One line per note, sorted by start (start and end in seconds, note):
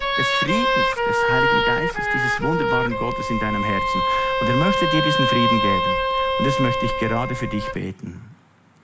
0.00 0.47 C#5
0.47 0.95 C5
0.96 1.93 A#4
1.94 2.41 G#4
2.41 2.89 A#4
2.90 7.74 C5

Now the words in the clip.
des Friedens, des Heiligen Geistes, dieses wunderbaren Gottes in deinem Herzen. Und er möchte dir diesen Frieden geben. Und das möchte ich gerade für dich beten.